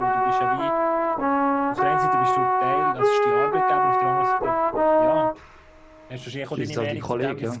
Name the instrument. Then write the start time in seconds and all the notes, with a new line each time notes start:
trombone
0.00 F#4
0.58 E4
1.20 C#4
1.77 F#4
2.99 G#4
3.52 F#4
4.43 E4
4.76 D#4